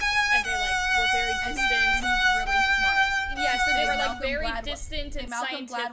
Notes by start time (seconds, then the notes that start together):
0.00 G#5
0.44 F#5
1.57 G5
2.02 F#5
2.46 G5
3.35 F#5